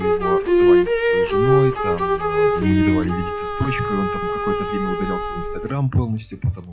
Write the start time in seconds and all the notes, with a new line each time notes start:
0.00 G#4
0.21 G4
0.46 F4
0.85 A#4
1.29 G4
1.75 G#4
1.98 G4
2.19 G#4
2.61 D#4
3.08 G#4